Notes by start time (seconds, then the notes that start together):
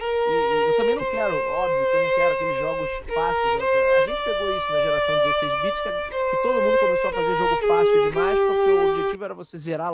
0.00 A#4
0.98 C5
3.08 A#4
3.59 C5
4.07 D5
6.12 C5
7.12 A#4
7.61 G#4
8.14 G4